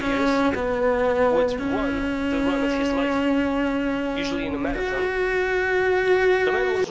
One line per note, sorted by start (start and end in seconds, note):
0.00 0.53 C#4
0.54 1.58 B3
1.58 4.74 C#4
4.74 6.84 F#4